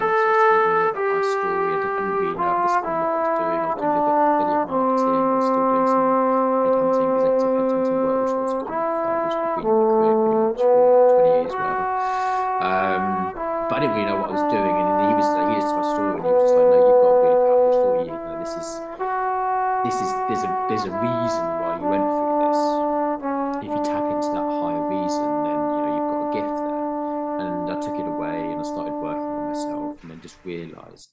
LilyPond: \new Staff \with { instrumentName = "trombone" } { \time 4/4 \tempo 4 = 64 a'4 g'4. f'8 e'4 | d'4 c'2.~ | c'4~ c'16 e'4 a4 b8.~ | b16 fis'2 e'4 d'8.~ |
d'4~ d'16 b2 e'8.~ | e'16 fis'2 e'4 d'8.~ | d'8. cis'8 d'2~ d'8.~ | d'1 | }